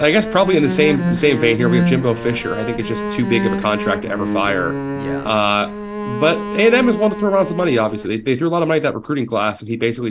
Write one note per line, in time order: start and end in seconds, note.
0.00 0.17 A#3
0.19 0.39 A3
0.41 0.61 G3
0.61 0.80 F#3
0.80 0.97 G3
0.97 1.17 F3
1.19 1.58 D#3
1.58 1.98 F3
2.00 2.39 A#2
2.39 2.79 A#3
2.81 3.21 G#3
3.21 3.62 G3
3.63 4.03 G#3
4.03 4.43 G#2
4.45 5.23 C#3
5.23 8.05 G#3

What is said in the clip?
I guess probably in the same the same vein here, we have Jimbo Fisher. I think it's just too big of a contract to ever fire. yeah. Uh, but A and M is one to throw around some money. Obviously, they, they threw a lot of money at that recruiting class, and he basically